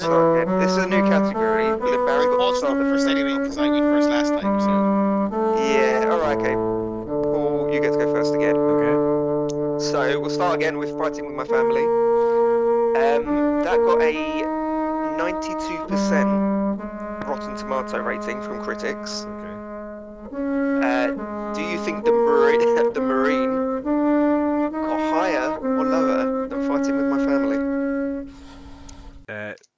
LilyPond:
\new Staff \with { instrumentName = "bassoon" } { \time 4/4 \tempo 4 = 68 e8 fis8 g8 a8 b4 cis'4 | d'4 g4 a4 a,4 | d1~ | d4 ais2 d'8 ais8 |
dis'2 g4 gis4~ | gis2. cis'4 | gis4 ais4 c'4 d'4 | dis'4 c'4 cis'2 | }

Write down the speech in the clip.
it? Start again. This is a new category, but then Barry got to Paul start the first first anyway one. because I went first last time. So Yeah. Yeah. All right. Okay. Paul, you get to go first again. Okay. So we'll start again with fighting with my family. Um, that got a ninety-two percent Rotten Tomato rating from critics. Okay. Uh, do you think the Marine, the Marine got higher or lower than fighting with my family? Uh,